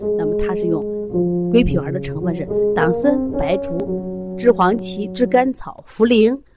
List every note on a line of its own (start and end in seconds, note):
0.00 1.09 G#3
1.13 1.67 F3
1.67 2.20 C#3
2.20 2.48 F#3
2.48 2.76 G#3
2.77 3.03 A#3
3.03 3.30 C4
3.32 3.86 C#4
3.86 5.49 F#3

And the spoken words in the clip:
那么它是用归脾丸的成分是党参、白术、炙黄芪、炙甘草、茯苓、